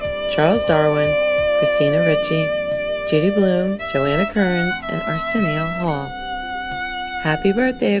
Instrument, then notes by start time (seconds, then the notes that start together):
violin
0.00 D5
3.78 E5
4.35 F#5
4.82 E5
5.87 F#5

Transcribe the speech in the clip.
Charles Darwin, Christina Ricci, Judy Blume, Joanna Kerns, and Arsenio Hall. Happy birthday,